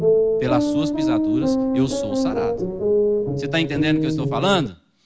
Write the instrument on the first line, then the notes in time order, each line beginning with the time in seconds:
tuba
0.00 A3
0.47 D4
0.94 D#4
1.41 C4
1.89 C#4
2.09 C4
2.34 A#3
2.59 F#3
2.79 G#3
3.26 C#3
3.75 D#3
4.17 C#3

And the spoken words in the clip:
Pelas suas pisaduras eu sou sarado. Você está entendendo o que eu estou falando?